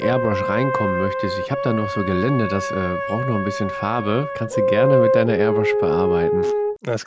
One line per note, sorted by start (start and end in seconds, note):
0.00 1.50 C5
1.50 4.50 C#5
4.51 5.25 C5
5.25 6.75 G#4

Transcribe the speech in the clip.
Airbrush reinkommen möchtest. Ich habe da noch so Gelände, das äh, braucht noch ein bisschen Farbe. Kannst du gerne mit deiner Airbrush bearbeiten. Alles